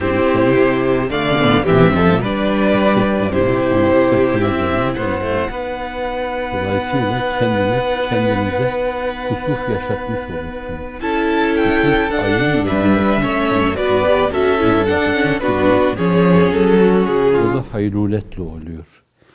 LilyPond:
<<
  \new Staff \with { instrumentName = "violin" } { \time 4/4 \tempo 4 = 109 c''2 f''4 e''4 | d''2 c''2 | e''4 fis''2.~ | fis''1~ |
fis''1 | a''4 g''4 fis''4 e''4~ | e''4 d''4 e''4 fis''4 | b'4 cis''4 a'4 gis'4 | }
  \new Staff \with { instrumentName = "violin" } { \time 4/4 g'2 d''4 g'8 a'8 | b'2 g'2~ | g'4 c''4 b'2~ | b'1~ |
b'1 | a'2. b'4 | cis''4 b'4 a'2 | fis'4 gis'4. fis'4 f'8 | }
  \new Staff \with { instrumentName = "viola" } { \time 4/4 e'2 a8 b8 c'4 | d'2 e'2~ | e'2 dis'2~ | dis'1~ |
dis'1 | e'2 d'2 | cis'4 fis'8 g'8 fis'8 e'8 d'8 cis'8 | d'4 cis'2. | }
  \new Staff \with { instrumentName = "cello" } { \time 4/4 c'4 c4 d4 e8 f8 | g2 c2 | c'4 b8 a8 b2~ | b1~ |
b1 | cis'2 d'4 g4 | a4 b4 cis'4 d'4 | b4 f4 fis4 cis4 | }
>>